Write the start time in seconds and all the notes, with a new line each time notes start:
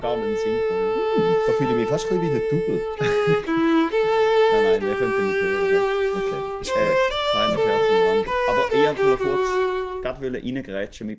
0.00 A4
2.97 G#4
3.46 E4
3.91 A4
4.80 G4
6.66 C5
7.10 D5
7.56 A4
8.26 B4
8.69 A4
8.97 G4
9.19 F#4